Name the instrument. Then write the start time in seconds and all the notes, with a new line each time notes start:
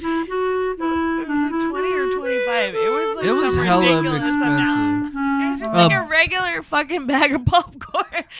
clarinet
0.00 E4
0.27 F#4
0.77 E4
1.25 D4
1.49 E4
1.72 F#4
2.21 B4
2.72 A4
3.17 F#4
3.67 E4
4.18 D4
5.11 C#4
5.58 A3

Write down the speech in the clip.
Uh, Was it twenty or twenty five? It was like it was some hella ridiculous amount. It was just like um, a regular fucking bag of popcorn.